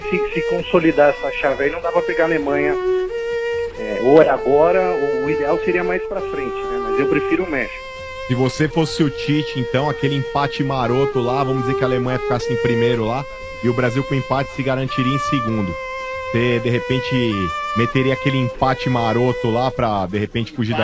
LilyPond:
\new Staff \with { instrumentName = "viola" } { \time 4/4 \tempo 4 = 97 gis'8 ais'8 b'2 ais'4 | fis'4 ais'4 b'4 a'4~ | a'2 g'2 | c''2 ais'2~ |
ais'4. gis'8 g'4. gis'8 | ais'4 c''2. | d''4 c''2 b'4 | d''4 c''4 b'2 | }